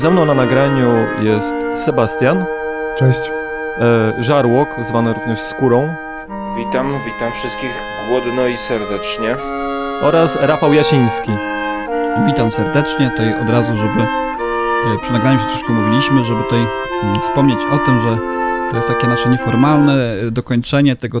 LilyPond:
<<
  \new Staff \with { instrumentName = "flute" } { \time 4/4 \tempo 4 = 96 dis''2 f''4 g''4~ | g''1~ | g''2 ais''4 gis''4~ | gis''2 dis''4 f''4~ |
f''4 g''4 gis''4 f''4 | g''2 a''4 ais''4 | a''4 ais''2 a''4 | ais''4 a''4 g''2 | }
  \new Staff \with { instrumentName = "oboe" } { \time 4/4 ais'4. gis'8 ais'2~ | ais'1~ | ais'2. c''4~ | c''2. cis''4~ |
cis''2 c''4 ais'4~ | ais'2 c''4 d''4 | dis''4 d''4 c''2 | d''4 a'4 d''4 c''8 ais'8 | }
  \new Staff \with { instrumentName = "clarinet" } { \time 4/4 g'8 f'8 dis'4 d'4 dis'4~ | dis'1~ | dis'1~ | dis'2 gis'2~ |
gis'4 ais'4 dis'4 d'4 | dis'2. f'4 | dis'4 f'4 g'4 f'4~ | f'2. e'4 | }
  \new Staff \with { instrumentName = "bassoon" } { \time 4/4 dis'8 d'8 c'4 ais4 dis4~ | dis2. dis'4~ | dis'2 g4 gis4~ | gis2. cis'4 |
c'4 ais4 gis4 ais4 | dis4 dis'8 d'8 c'4 ais4 | c'4 d'4 e'4 f'8 e'8 | d'4 c'4 ais4 c'4 | }
>>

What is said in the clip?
ze mną na nagraniu jest Sebastian. Cześć. E, Żarłok, zwany również Skórą. Witam, witam wszystkich głodno i serdecznie. Oraz Rafał Jasiński. Witam serdecznie. Tutaj od razu, żeby przy nagraniu się troszkę mówiliśmy, żeby tutaj mm, wspomnieć o tym, że to jest takie nasze nieformalne dokończenie tego